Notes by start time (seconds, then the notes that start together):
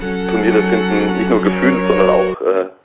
0.00 F#3 C#4 A4 F#5
1.45 A#4 C#5
1.92 F#4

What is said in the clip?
Turniere finden nicht nur gefühlt, sondern auch äh,